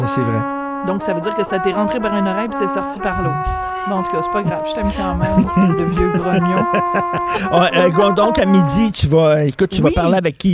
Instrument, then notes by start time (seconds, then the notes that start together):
trombone
0.00 C#4
0.99 D#4
1.22 E4
1.49 F#4
1.73 D#4
1.98 E4
2.48 C#4
2.99 F#4
3.95 F4
4.44 D#4
4.94 C#4
5.18 D#4
5.46 F4
5.68 G4
5.95 G#4
6.22 F#4
6.40 F4
7.43 F#4
7.68 C4
7.93 F4
8.18 D#4
8.42 C#4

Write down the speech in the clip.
C'est vrai. Donc, ça veut dire que ça t'est rentré par une oreille puis c'est sorti par l'autre. Bon, en tout cas, c'est pas grave. Je t'aime quand même, espèce de vieux grognon. Euh, donc, à midi, tu vas, écoute, tu Oui. vas parler avec qui?